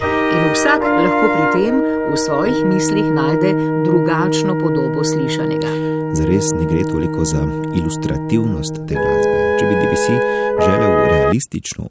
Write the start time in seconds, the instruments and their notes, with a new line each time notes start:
0.00 tuba D#4, trombone G4, horn A#4, trumpet D#5
0.79 tuba D4, trombone F4, trumpet F5
1.60 trombone D#4, tuba D#4, trumpet G5
2.45 tuba D#3
8.89 tuba G#3, horn B4, trumpet G#5
10.57 trombone G#4, trumpet D#5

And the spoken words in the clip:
in vsak lahko pri tem v svojih mislih najde drugačno podobo slišanega. Zares ne gre toliko za ilustrativnost te glasbe. Če bi DBC želel realistično